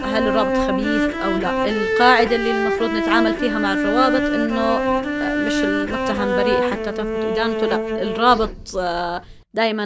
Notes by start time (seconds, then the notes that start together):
0.00 C4
0.83 D4
1.12 E4
1.43 C4
1.69 A4
2.27 G4
2.78 E4
3.37 D4
4.49 C4
5.03 D4
5.90 C4
6.16 B3
6.73 A3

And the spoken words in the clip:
هل الرابط خبيث أو لا. القاعدة اللي المفروض نتعامل فيها مع الروابط إنه آه، مش المتهم بريء حتى تثبت إدانته لا الرابط آه، دائما